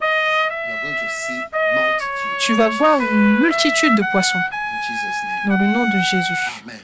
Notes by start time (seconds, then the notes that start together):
0.00 D#5
0.50 E5
1.52 D#5
2.00 C#5
2.99 B4
3.49 E5
4.00 F#5
4.51 G#5
5.50 F#5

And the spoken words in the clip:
Tu vas voir une multitude de poissons. Dans le nom de Jésus.